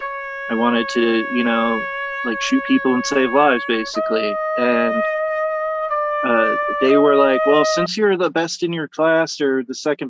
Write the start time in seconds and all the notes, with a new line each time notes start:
0.00 C#5
3.94 D#5
5.89 D5
6.88 D#5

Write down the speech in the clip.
I wanted to, you know, like shoot people and save lives basically. And uh, they were like, well, since you're the best in your class or the second